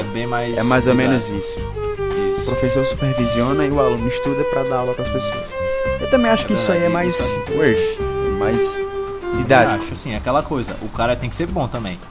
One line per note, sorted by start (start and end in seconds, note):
0.00 1.73 A#4
1.73 1.97 G#4
1.97 2.47 G4
2.47 2.97 C5
2.98 3.48 D5
3.48 3.73 G4
3.73 3.98 A4
3.98 4.96 B4
4.96 5.46 D5
5.50 5.99 C5
5.99 6.47 D5
6.47 6.97 C5
6.97 7.47 B4
7.47 7.96 A4
7.96 9.21 G4
9.21 9.46 F4
9.48 9.98 E4